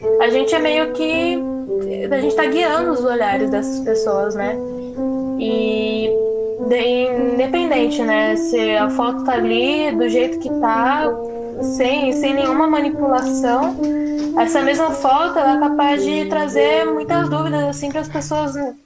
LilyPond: \new Staff \with { instrumentName = "tuba" } { \time 4/4 \tempo 4 = 109 a4 b4 c'4 g4 | a4 b4 c'4 a4 | b4 c'4 b4 a4 | b4 c'4 d'4 e'4 |
c'4 f'4 e'4 d'8 c'8 | ais4 c'4 d'8 dis'4 d'8 | c'4 d'4 e'4 cis'4 | d'4 g4 a4 d4 | }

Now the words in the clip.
a gente é meio que a gente está guiando os olhares dessas pessoas, né? E independente, né? Se a foto tá ali do jeito que tá, sem, sem nenhuma manipulação, essa mesma foto ela é capaz de trazer muitas dúvidas assim para as pessoas,